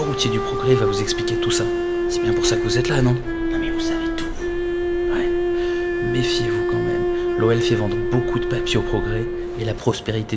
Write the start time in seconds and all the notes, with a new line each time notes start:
0.00 G4
1.05 F4
3.24 E4
4.39 F4